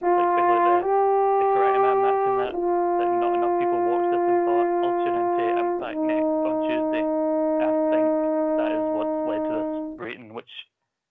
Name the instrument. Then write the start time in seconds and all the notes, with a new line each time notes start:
horn
0.01 F4
0.81 G4
2.52 F4
5.86 D#4